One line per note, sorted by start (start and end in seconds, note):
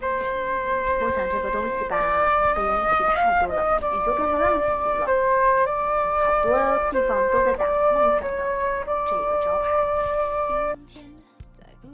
0.01 1.90 C5
1.90 2.53 D5
2.53 3.15 D#5
3.15 3.47 F5
3.48 3.80 D#5
3.81 5.06 D5
5.06 5.66 C5
5.66 6.92 D5
6.93 7.56 C5
7.57 8.20 D5
8.21 8.84 C#5
8.86 10.75 D5